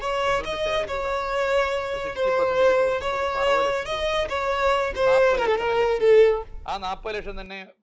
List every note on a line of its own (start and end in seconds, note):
0.00 0.43 C#5
0.44 0.86 D#5
0.87 2.15 C#5
2.15 3.00 C5
3.00 3.85 C#5
3.85 4.28 D#5
4.29 4.93 C#5
4.95 5.37 C5
5.37 5.47 A#4
5.47 5.57 A4
5.57 6.00 A#4
6.00 6.42 A4